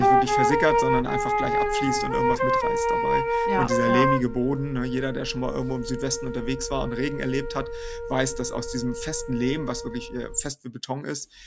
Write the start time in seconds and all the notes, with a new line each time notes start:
0.00 G4
0.26 G#4
0.50 A#4
1.06 G#4
2.10 A#4
2.39 C5
2.61 A#4
3.69 C5
4.19 A#4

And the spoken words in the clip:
nicht wirklich versickert, sondern einfach gleich abfließt und irgendwas mitreißt dabei. Ja, und dieser ja. lehmige Boden, ne, jeder, der schon mal irgendwo im Südwesten unterwegs war und Regen erlebt hat, weiß, dass aus diesem festen Lehm, was wirklich äh, fest wie Beton ist,